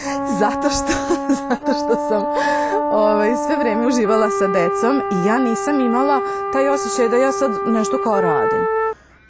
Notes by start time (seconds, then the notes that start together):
0.00 C#4
1.61 D4
4.04 G4
8.12 A4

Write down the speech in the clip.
zato što, zato što sam ovaj, sve vreme uživala sa decom i ja nisam imala taj osjećaj da ja sad nešto kao radim.